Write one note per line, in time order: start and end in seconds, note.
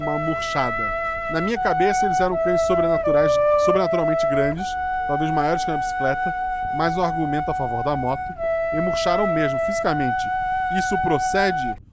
0.00 1.52 E5
1.53 2.29 F#5
2.30 3.03 E5
3.03 3.78 D5
3.78 4.54 E5
4.56 8.36 F#5
8.36 9.84 E5
9.84 11.73 F#5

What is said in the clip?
uma murchada. Na minha cabeça, eles eram cães sobrenaturais, sobrenaturalmente grandes, talvez maiores que uma bicicleta, mais um argumento a favor da moto, e murcharam mesmo, fisicamente. Isso procede